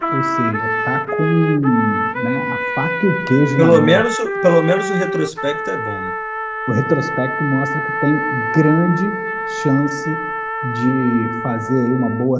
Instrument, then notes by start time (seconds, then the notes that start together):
trumpet
0.01 E4
0.52 A4
1.07 G#4
1.63 A4
2.14 B4
3.74 A4
4.25 G4
5.36 A4